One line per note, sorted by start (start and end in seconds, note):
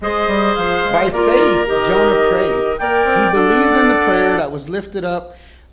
0.01 0.27 G#3
0.01 1.13 G#4
0.01 1.12 C5
0.01 0.55 D#5
0.27 0.55 G3
0.55 0.84 F3
0.55 1.10 F5
0.84 1.12 G#3
1.11 1.67 A#3
1.11 1.65 F4
1.11 2.79 A#4
1.11 1.66 D5
1.65 2.79 D#3
1.65 2.77 G4
1.65 2.78 D#5
2.78 3.04 A#3
2.78 3.32 A#4
2.78 4.40 D5
2.78 3.33 G5
3.04 3.32 C4
3.32 4.40 D4
3.32 4.40 A4
3.32 4.40 F#5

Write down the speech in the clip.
By faith, Jonah prayed. He believed in the prayer that was lifted up